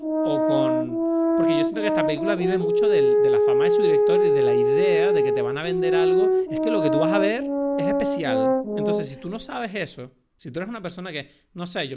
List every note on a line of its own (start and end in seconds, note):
0.00 0.86 D#4
0.87 1.72 E4
1.72 2.15 D#4
2.16 2.37 E4
2.40 2.59 F#4
2.59 5.61 G#4
5.64 6.46 F#4
6.46 7.32 D#4
7.36 8.23 C#4
8.23 8.64 C4
8.64 9.07 G#3